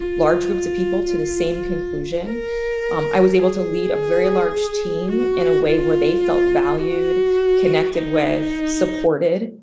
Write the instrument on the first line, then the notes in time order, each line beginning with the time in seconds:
viola
0.00 F4
2.26 A#4
3.39 G#4
5.08 F#4
5.66 F4
6.79 F#4
7.95 D#4